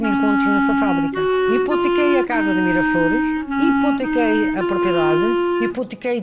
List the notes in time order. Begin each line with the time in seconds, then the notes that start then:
0.00 C#4
1.12 F#4
1.68 F4
2.28 D#4
3.47 C#4
4.00 D#4
4.57 F4